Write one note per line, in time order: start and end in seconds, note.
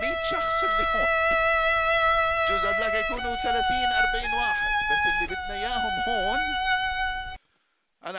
0.00 3.16 E5
3.17 4.22 F#5
4.22 5.28 G#5
5.28 7.36 F#5